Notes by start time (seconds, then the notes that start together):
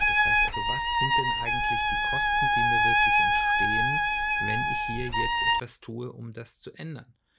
0.00 G#5
0.52 A#5
1.45 G#5
5.12 A#5